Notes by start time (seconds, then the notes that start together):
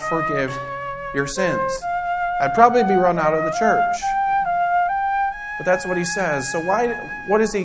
0.00 D#5
0.45 C#5
1.35 C5
1.80 F5
2.66 F#5
3.12 D#5
3.53 F5
4.01 G5
4.45 F5
4.88 G5
5.31 G#5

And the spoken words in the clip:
forgive your sins. I'd probably be run out of the church. But that's what he says. So why what is he